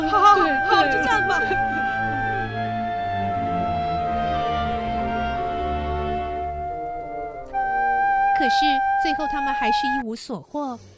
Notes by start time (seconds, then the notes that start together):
0.00 G5
2.47 F5
7.52 G5
9.17 G#5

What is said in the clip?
好好好，就这样吧。可是最后，他们还是一无所获，